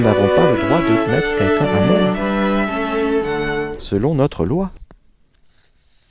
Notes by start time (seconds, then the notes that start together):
0.00 B3 F#4 B4 D5
0.53 C#4 E4 E5
0.83 A4
1.06 D4 F#5
1.38 E5
1.62 F#3 D5
2.14 G3 B4 E5
2.65 A3 C#4 A4
3.21 D3 A3 F#5